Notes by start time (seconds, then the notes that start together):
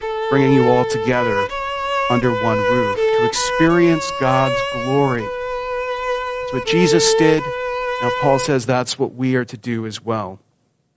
0.01 A4
1.11 B4
1.49 C#5
2.22 B4
2.95 A4
3.34 B4
3.69 C#5
5.18 B4
6.65 A4
7.37 B4